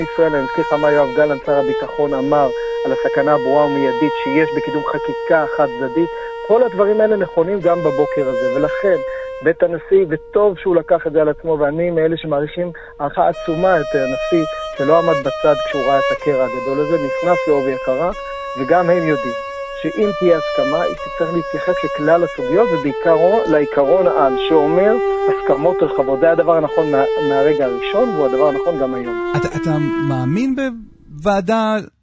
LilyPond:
\new Staff \with { instrumentName = "violin" } { \time 4/4 \tempo 4 = 63 ais'4. a'8 ais'2~ | ais'1 | c''2 ais'2~ | ais'2 dis''4. cis''8 |
dis''8 cis''8 c''2 cis''4~ | cis''4 d''4 cis''4. b'8 | a'4 g'2. | a'4 g'4. f'8 e'4 | }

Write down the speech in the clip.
ישראל, אני מזכיר לך מה יואב גלנט, שר הביטחון, אמר על הסכנה הברורה ומיידית שיש בקידום חקיקה חד צדדית, כל הדברים האלה נכונים גם בבוקר הזה, ולכן בית הנשיא, וטוב שהוא לקח את זה על עצמו, ואני מאלה שמעריכים הערכה עצומה את הנשיא, שלא עמד בצד כשהוא ראה את הקרע הגדול הזה, נכנס לעובי הקרה, וגם הם יודעים שאם תהיה הסכמה, היא תצטרך להתייחס לכלל הסוגיות, ובעיקר לעיקרון העל, שאומר הסכמות רחבות. זה הדבר הנכון מה, מהרגע הראשון, והוא הדבר הנכון גם היום. אתה, אתה מאמין בוועדה